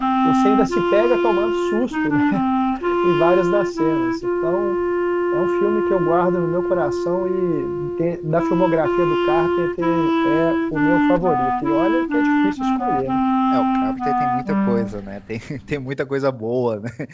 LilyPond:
\new Staff \with { instrumentName = "clarinet" } { \time 4/4 \tempo 4 = 129 c'4. f'2~ f'8 | dis'8 d'8 c'4 f'2 | e'4 f'2.~ | f'1~ |
f'2 e'4 f'4~ | f'4 e'2 d'4 | b4 e'4 d'4 c'8 b8 | c'2 b4 g4 | }